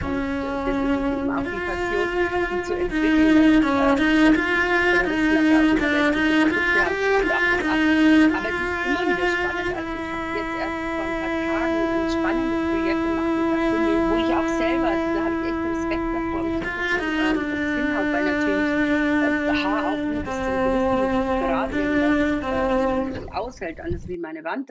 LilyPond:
\new Staff \with { instrumentName = "cello" } { \time 4/4 \tempo 4 = 83 cis'2 f'2 | dis'4 cis'8 dis'8 f'4 dis'4 | d'8 dis'8 f'8 g'8 f'8 dis'4 f'8~ | f'4. e'2~ e'8~ |
e'1~ | e'2. f'8 dis'8 | d'1 | c'2 d'4 c'4 | }